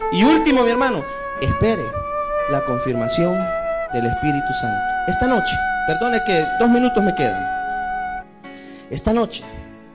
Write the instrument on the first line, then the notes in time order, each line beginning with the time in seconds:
flute
0.00 A4
0.48 B4
0.99 C#5
1.92 D5
2.92 E5
3.87 F#5